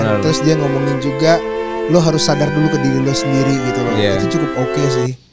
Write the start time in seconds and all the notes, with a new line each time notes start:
0.00 C4 E4 G4 C5
0.48 B3
1.03 A3 A4
1.53 F4
2.02 G3 B4 G5
2.55 E4
3.04 A3 C5 F5
3.52 B3 D4 G4
4.04 C4 E4 E5
4.57 F#4 A4